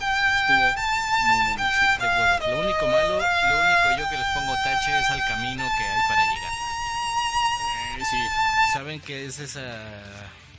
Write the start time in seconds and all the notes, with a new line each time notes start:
0.00 G5
0.76 A5
1.57 G5
2.00 F5
2.40 D#5
3.19 F5
3.97 G5
5.57 A5
6.35 A#5
8.00 A5